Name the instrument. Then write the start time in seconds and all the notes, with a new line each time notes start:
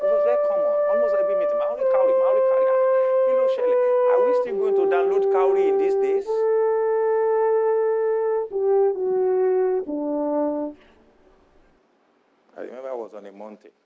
horn
0.00 D5
1.78 C5
3.57 B4
4.47 G4
6.25 A4
8.50 G4
8.94 F#4
9.86 D4